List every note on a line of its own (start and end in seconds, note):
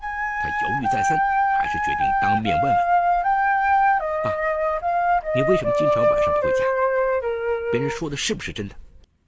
0.00 0.80 G#5
0.83 1.62 G5
1.62 2.00 G#5
2.00 2.40 G5
2.44 3.23 F5
3.23 3.99 G5
3.99 4.79 D#5
4.81 5.21 F5
5.22 5.62 D#5
5.63 6.41 D5
6.41 7.21 C5
7.21 8.01 A#4